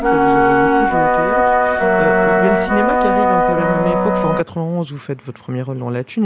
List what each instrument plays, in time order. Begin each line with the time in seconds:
0.00 bassoon A#3, clarinet C#4, oboe F#4, flute F#5
0.88 bassoon B3, clarinet B3, flute D#5
1.78 clarinet F#3, bassoon A#3, flute E5
2.67 clarinet B3, bassoon B3, flute D#5
3.54 clarinet F#3